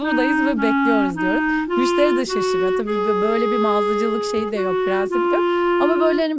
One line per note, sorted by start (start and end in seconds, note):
0.00 0.55 D#4
0.55 1.12 C#4
1.14 1.67 D#4
1.67 2.23 F4
2.26 2.83 F#4
2.84 4.53 G#4
4.53 5.08 F#4
5.08 6.22 F4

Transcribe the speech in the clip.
buradayız ve bekliyoruz diyoruz. Müşteri de şaşırıyor. Tabii böyle bir mağazacılık şeyi de yok, prensibi de yok. Ama böyle hani